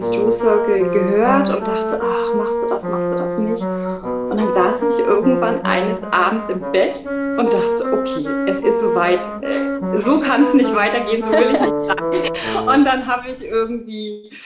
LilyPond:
\new Staff \with { instrumentName = "bassoon" } { \time 4/4 \tempo 4 = 150 ais,4 ais4 f4 g4 | a4 ais2 f4~ | f4 fis4 b,4 b4 | ais4 f4 fis4 gis4~ |
gis8 cis4 cis'4 ais4 c'8~ | c'8 cis'4 ais4 gis4 cis'8~ | cis'8 fis8 gis8 cis'8 b8 a8 gis4 | a4 d4 e4 a,4 | }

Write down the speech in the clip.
Slow Circle gehört und dachte, ach, machst du das, machst du das nicht? Und dann saß ich irgendwann eines Abends im Bett und dachte, okay, es ist soweit, äh, so kann es nicht weitergehen, so will ich nicht sein. Und dann habe ich irgendwie